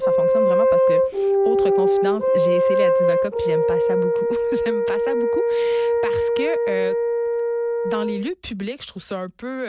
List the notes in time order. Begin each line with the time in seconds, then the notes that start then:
0.00 C5
1.12 G4
2.19 C5
3.32 A#4